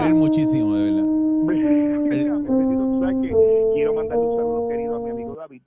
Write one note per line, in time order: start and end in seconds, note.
0.00 1.63 D#4
1.63 2.45 D4
2.47 3.30 C4
3.30 4.10 A3
4.10 5.33 A#3